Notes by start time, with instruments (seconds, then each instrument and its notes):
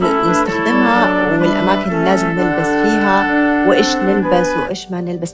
0.00 bassoon A3, clarinet C#4, oboe E4, flute A4
0.25 clarinet D4, flute B4
0.46 clarinet E4, oboe A4, flute C#5
0.69 bassoon G3
0.92 bassoon F#3, clarinet D4, flute D5
1.38 bassoon G3, oboe B4, flute E5
1.87 bassoon A3, clarinet C#4, oboe A4
2.34 bassoon D3, clarinet D4, flute F#5
3.26 bassoon D4
3.76 bassoon C4
4.21 bassoon B3, oboe B4, flute G#5